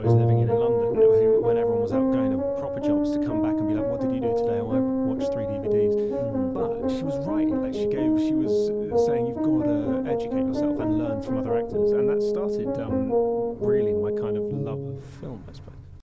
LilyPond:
\new Staff \with { instrumentName = "tuba" } { \time 4/4 \tempo 4 = 128 ais,4 ais4 a4 ais4 | c'4 cis'4 d'4 dis'4 | cis'8 c'8 ais4 c'4 cis'4 | gis4 cis'8 c'8 ais8 c'8 cis'8 dis'8 |
c'8 gis8 dis'4 gis4 ais4 | dis'8 d'8 c'8 ais8 c'8 d'8 dis'8 cis'8 | c'8 ais8 gis2 cis'8 c'8 | ais4 gis2 cis4 | }